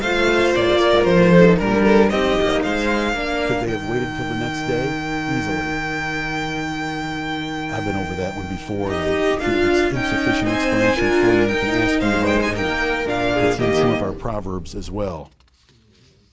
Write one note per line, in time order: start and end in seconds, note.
0.00 0.54 A3
0.00 1.34 F4
0.00 0.79 C5
0.00 0.52 F5
0.55 1.05 A#3
0.55 1.04 D5
0.79 1.30 A#4
1.04 1.57 F3
1.04 1.56 C5
1.30 1.59 D#4
1.30 1.57 A4
1.57 2.11 G3
1.57 2.11 D4
1.57 1.82 A#4
1.57 2.09 A#4
1.82 2.08 A4
2.09 2.37 C4
2.09 3.15 D#4
2.09 2.62 G4
2.09 2.62 D#5
2.41 2.64 A#3
2.62 3.13 G#3
2.62 3.16 C5
2.62 3.66 F5
3.13 3.65 A#3
3.13 3.67 D4
3.13 10.46 A#4
3.66 8.87 D#3
3.66 8.88 D#4
3.66 8.89 G5
8.87 9.39 D#4
8.87 9.40 G4
8.87 9.39 D#5
9.39 9.91 D4
9.39 9.94 F4
9.39 9.91 F5
9.91 10.43 C#4
9.91 10.96 D#4
9.91 10.45 G5
10.44 10.97 C4
10.44 10.96 C5
10.44 11.47 G#5
10.96 11.50 D4
10.96 11.48 F4
10.96 11.99 A#4
11.47 13.05 D#4
11.47 12.02 D#4
11.47 12.00 G5
11.99 12.54 G#3
11.99 12.51 C5
11.99 12.26 F5
12.26 12.39 G5
12.42 12.55 G#5
12.54 13.05 A#3
12.54 13.32 A#4
12.54 13.07 G5
13.05 13.57 A#2
13.05 13.57 D4
13.05 13.59 F5
13.33 13.58 G#4
13.58 14.11 D#3
13.58 14.10 A#3
13.58 14.10 G4
13.58 14.11 D#5